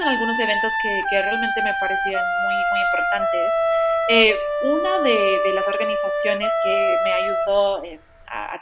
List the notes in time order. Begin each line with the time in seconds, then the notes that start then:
0.00 A5
1.03 G5
2.12 F5
3.18 E5
4.27 D5
6.40 E5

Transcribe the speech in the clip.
en algunos eventos que, realmente me parecían muy, muy importantes. Eh, una de, las organizaciones que me ayudó eh, a,